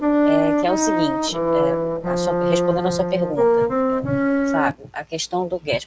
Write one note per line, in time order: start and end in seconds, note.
0.00 0.66 D4
0.66 1.31 D#4
1.31 1.99 E3
2.03 3.35 F3
3.35 3.68 A#3
3.68 4.02 C4
4.04 4.71 C#4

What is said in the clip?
é, que é o seguinte, é, a sua, respondendo a sua pergunta, é, Fábio, a questão do Guedes.